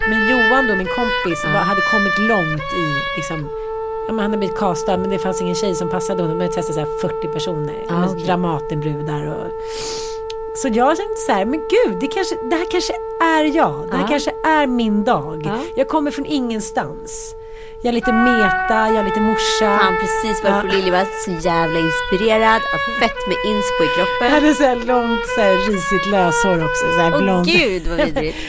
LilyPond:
\new Staff \with { instrumentName = "oboe" } { \time 4/4 \tempo 4 = 70 a'4 b'8 d''4. cis''4 | a'1~ | a'1~ | a'1~ |
a'1~ | a'4 fis'4 a'2~ | a'4 b'4 cis''4 b'4~ | b'4 ais'8 b'8 cis''8 ais'8 b'4 | }